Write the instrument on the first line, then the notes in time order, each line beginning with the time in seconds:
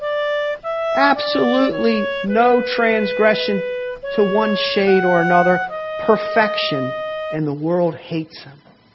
clarinet
0.00 D5
0.63 E5
1.15 D5
1.71 C#5
2.28 B4
4.02 C#5
4.86 F#5
5.69 D#5